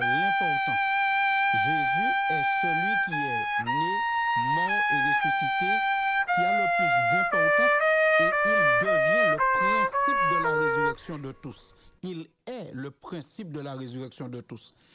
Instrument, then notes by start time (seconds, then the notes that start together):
trumpet
0.00 G5
3.10 G#5
3.66 A#5
4.68 G#5
5.21 G5
6.27 F5
7.31 D5
7.80 D#5
8.31 D5
8.85 D#5
9.38 C5
9.92 C#5
10.43 A#4